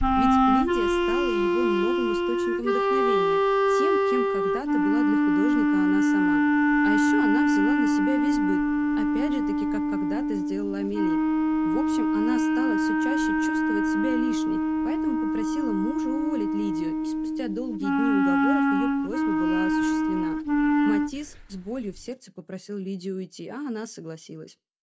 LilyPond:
\new Staff \with { instrumentName = "clarinet" } { \time 4/4 \tempo 4 = 91 c'4 f'2. | g'2. d'4~ | d'1~ | d'1~ |
d'8 dis'2.~ dis'8~ | dis'1~ | dis'2. cis'4~ | cis'4 dis'2 d'4 | }